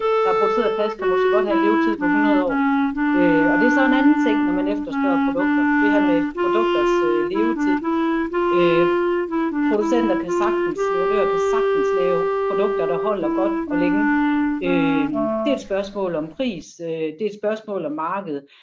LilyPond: \new Staff \with { instrumentName = "clarinet" } { \time 4/4 \tempo 4 = 123 a'2 fis'4 e'4 | d'4 cis'4 d'2~ | d'2 cis'4 d'4~ | d'4 f'2 e'8 d'8 |
e'4 f'2 e'8 d'8 | e'4 f'4 g'2~ | g'2. e'4 | d'2 cis'4 a4 | }